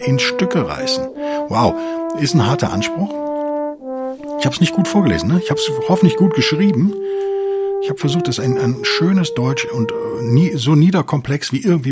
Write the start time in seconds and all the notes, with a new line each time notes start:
0.00 B3
0.74 C4
1.14 D4
1.50 E4
2.25 F4
2.67 E4
3.02 D4
3.79 C4
4.18 D4
4.55 E4
5.31 A4
6.85 G4
7.99 F4
8.34 G4
8.72 G#4
9.12 A#4